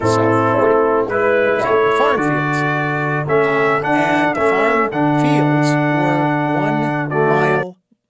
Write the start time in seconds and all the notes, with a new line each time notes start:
0.00 A2 C4 E4 A4
0.56 A3
1.06 G#3 E4 B4
1.63 A3 A4 C#5
2.15 D3 F#4 D5
3.27 A3 C#4 E5
3.81 D4 F#5
4.34 A3 C#4 E5
4.91 D3 D4 F#5
7.09 A3 F#4 D5